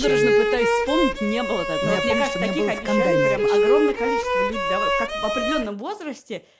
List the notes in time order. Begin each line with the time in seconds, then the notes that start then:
0.02 G#4
0.57 A#4
0.86 C5
1.14 C#5
2.84 C5
3.37 G#4
3.95 A#4
4.23 B4
4.52 C#5
5.08 D#5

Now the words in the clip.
судорожно пытаюсь вспомнить, не было такого. я Вот мне помню, кажется, что у меня таких было обещаний прям обещание. огромное количество людей давали. В, как, в определенном возрасте,